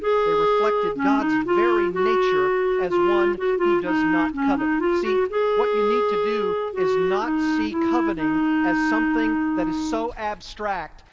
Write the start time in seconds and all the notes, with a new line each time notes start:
0.00 G#4
0.95 C#4
1.19 D#4
1.45 F4
1.92 F#4
2.87 F4
3.37 F#4
3.58 F4
3.83 D#4
4.33 C#4
4.56 D#4
4.79 F4
5.02 F#4
5.29 G#4
6.72 F#4
7.20 D#4
7.69 E4
8.15 D#4